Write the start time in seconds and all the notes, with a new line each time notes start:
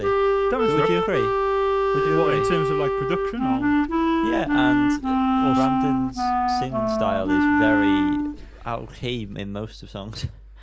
0.00 G4
0.55 A4
1.11 G4
3.35 C4
3.58 D4
3.88 E4
4.44 D4
5.00 C4
6.13 B3
6.69 A3
7.23 D4